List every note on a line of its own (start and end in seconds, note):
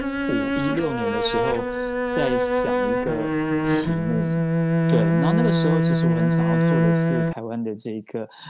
0.00 0.77 C#4
0.78 1.55 A#3
1.55 3.07 B3
3.07 3.84 D#3
3.85 7.31 E3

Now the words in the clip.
五一六年的时候，在想一个题目，对，然后那个时候其实我很想要做的是台湾的这个